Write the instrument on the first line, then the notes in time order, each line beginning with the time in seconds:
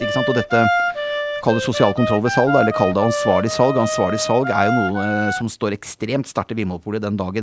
clarinet
0.00 D5
0.49 F5
0.94 D5
1.46 C5
1.72 D5
1.95 D#5
2.24 G5
2.46 F5
2.69 D#5
2.95 D5
3.44 D#5
4.42 F5
4.93 F#5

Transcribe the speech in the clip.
ikke sant? Og dette Kall det sosial kontroll ved salg, eller kall det ansvarlig salg. Ansvarlig salg er jo noe eh, som står ekstremt sterkt i Vinmonopolet den dag i